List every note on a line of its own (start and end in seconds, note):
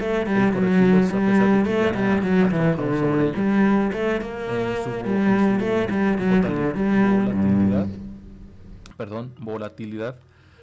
0.00 0.26 A3
0.26 0.52 G3
0.52 1.09 F#3
1.10 1.65 G3
1.65 1.93 A3
1.94 2.22 G3
2.22 2.50 F#3
2.51 2.77 E3
2.77 3.33 D3
3.35 3.92 G3
3.93 4.21 A3
4.21 5.04 A#3
5.04 5.60 G3
5.60 5.88 A3
5.90 6.18 G3
6.18 6.46 F#3
6.46 6.74 D3
6.74 7.31 G3
7.32 7.89 G2